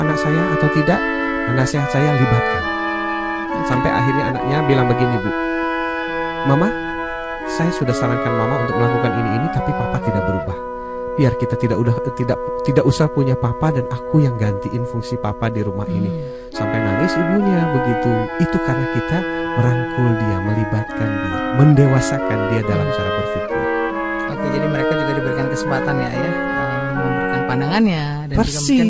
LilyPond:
<<
  \new Staff \with { instrumentName = "flute" } { \time 4/4 \tempo 4 = 69 d''4 e''4 fis''4 gis''4 | a''4 fis''4 gis''2~ | gis''4 e''4 fis''4. e''8 | dis''1~ |
dis''2. e''4 | fis''4 gis''2.~ | gis''8 fis''8 e''4 dis''4 cis''4 | dis''4 b'4 cis''4 ais'4 | }
  \new Staff \with { instrumentName = "oboe" } { \time 4/4 a'2 d''2 | cis''4 b'2.~ | b'4 cis''2 b'8 ais'8 | b'1~ |
b'2. gis'4 | b'1 | dis''4 gis'8 ais'8 c''4 g'8 gis'8 | ais'4. gis'16 fis'16 gis'4 fis'4 | }
  \new Staff \with { instrumentName = "clarinet" } { \time 4/4 fis'4 e'4 b'4 e'4~ | e'4 fis'4 e'2~ | e'8 fis'8 gis'4 cis'4 fis'4~ | fis'1~ |
fis'2. e'4 | dis'4 e'2. | dis'4 e'8 fis'8 gis'4 e'4 | dis'2 cis'2 | }
  \new Staff \with { instrumentName = "bassoon" } { \time 4/4 d'4 cis'4 b8 a8 gis4 | cis'4 dis'4 e'4 e4 | e'8 dis'8 cis'8 b8 ais8 gis8 fis4 | b1~ |
b2. cis'4 | b4 e'4 e4 e'8 dis'8 | cis'8 c'8 cis'4 gis4 ais8 gis8 | g8 dis8 gis8 fis8 f8 cis8 fis4 | }
>>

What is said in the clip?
anak saya atau tidak?" Nah, nasihat saya libatkan. Oke. Sampai akhirnya anaknya bilang begini, Bu. Mama, saya sudah sarankan mama untuk melakukan ini ini tapi papa tidak berubah. biar kita tidak udah tidak tidak usah punya papa dan aku yang gantiin fungsi papa di rumah ini. Sampai nangis ibunya begitu. Itu karena kita merangkul dia melibatkan dia mendewasakan dia dalam cara berpikir Oke, jadi mereka juga diberikan kesempatan ya, ya, eh, memberikan pandangannya dan juga Persis. mungkin